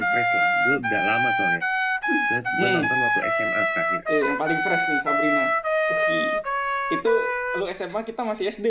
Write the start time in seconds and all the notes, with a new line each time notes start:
0.00 F5
0.82 G5
1.60 F#5
2.01 G#5
2.44 F#5
2.82 G#5
3.21 E5
4.05 D#5
4.21 B4
4.45 F#5
5.05 E5
5.63 D#5
6.43 C#5
7.05 B4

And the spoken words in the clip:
ya. fresh lah. Gue udah lama soalnya. Soalnya gue Hmm. nonton waktu SMA terakhir. Eh, yang paling fresh nih Sabrina. Wih, itu lu SMA kita masih SD